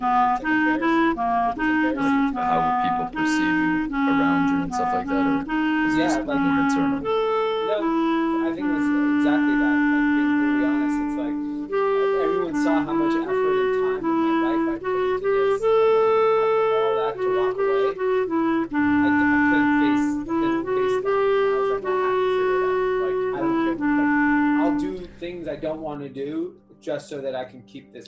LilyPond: \new Staff \with { instrumentName = "clarinet" } { \time 4/4 \tempo 4 = 77 b8 dis'8 e'8 ais8 dis'8 cis'8 b4 | dis'4 cis'4 b8 cis'8 dis'4 | cis'4 a'4 e'4 d'4~ | d'2. g'4 |
d'8 e'8 fis'4 e'4 fis'8 g'8 | a'2 fis'8 g'8 fis'8 e'8 | d'2 e'8 fis'8 g'4 | fis'2 e'8 d'4. | }